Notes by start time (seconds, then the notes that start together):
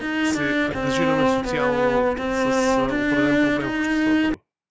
0.00 D#4
0.34 D4
0.74 C4
1.44 B3
2.17 C4
2.89 D4
3.60 D#4